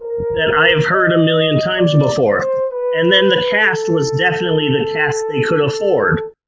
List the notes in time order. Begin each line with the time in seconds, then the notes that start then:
0.00 A#4
0.90 D#5
1.77 D5
2.26 C5
2.71 B4
3.60 A4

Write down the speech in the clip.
that I have heard a million times before. And then the cast was definitely the cast they could afford.